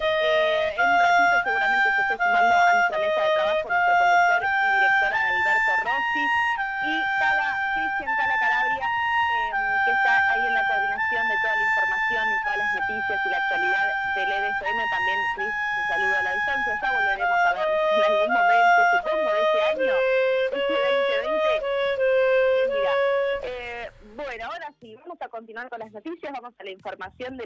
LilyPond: \new Staff \with { instrumentName = "clarinet" } { \time 4/4 \tempo 4 = 82 dis''4 f''4 g''4 f''4 | dis''4 f''4 g''4 a''4 | ais''4 g''2 a''4 | ais''4 g''2 a''4~ |
a''4 gis''8 g''2~ g''8 | ais''4 gis''2 g''8 f''8 | dis''4 f''4 dis''4 c''4 | cis''4 dis''8 cis''8 c''4 cis''4 | }